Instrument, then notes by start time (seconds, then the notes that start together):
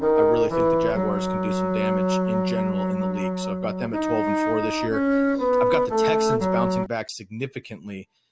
bassoon
0.00 D#3
0.49 E3
0.93 F#3
3.92 D#4
4.90 C#4
5.37 B3
5.89 A3
6.39 F#3